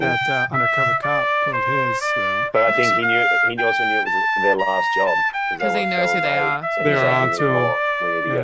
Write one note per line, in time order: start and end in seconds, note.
0.00 0.50 G5
0.52 1.02 E5
1.02 1.53 D5
1.53 2.00 C5
2.00 2.51 D5
2.54 3.02 E5
3.02 3.52 F5
3.57 4.05 G5
4.05 4.56 A5
4.58 5.06 A#5
5.06 5.32 A5
5.33 5.58 G5
5.59 6.61 F5
6.61 7.37 E5
7.37 8.39 D5